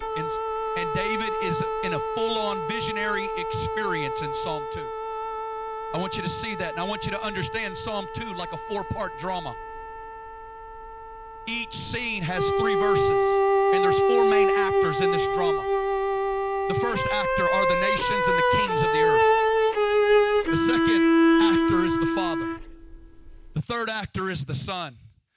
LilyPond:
\new Staff \with { instrumentName = "violin" } { \time 4/4 \tempo 4 = 85 a'1~ | a'1~ | a'1~ | a'1~ |
a'4. g'2~ g'8~ | g'1 | c''4. b'4 a'4. | gis'4 e'2. | }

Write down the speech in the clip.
and, and David is in a full on visionary experience in Psalm 2. I want you to see that, and I want you to understand Psalm 2 like a four part drama. Each scene has three verses, and there's four main actors in this drama. The first actor are the nations and the kings of the earth. The second actor is the Father. The third actor is the Son.